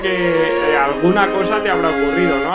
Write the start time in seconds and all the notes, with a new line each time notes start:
0.00 A#3 F4 A#4 C#5
0.82 C4 D#4 G#4 D#5
1.67 C#4 F5